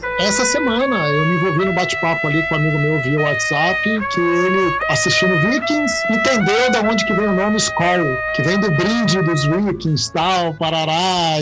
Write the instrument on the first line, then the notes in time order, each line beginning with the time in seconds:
trumpet
0.02 B4
0.79 C#5
1.59 E5
3.17 D#5
4.00 C#5
4.79 D#5
5.61 E5
6.40 F#5
6.83 E5
7.20 D#5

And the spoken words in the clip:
Essa semana eu me envolvi no bate-papo ali com um amigo meu via WhatsApp, que ele assistindo Vikings entendeu da onde que vem o nome Skoll, que vem do brinde dos vikings, tal, parará.